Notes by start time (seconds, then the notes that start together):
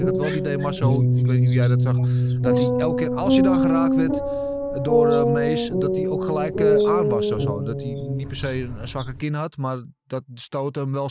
0.00 F#3
0.81 B2
2.44 B3
3.25 C4
4.09 C#4
4.87 A#3
5.71 F#3
6.56 G#3
7.38 C#3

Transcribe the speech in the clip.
Ik had wel het idee, Marco, ik weet niet hoe jij dat zag. Dat hij elke keer als hij dan geraakt werd door eh, Mees, dat hij ook gelijk eh, aan was of zo. Dat hij niet per se een, zwakke kin had, maar dat de stoten hem wel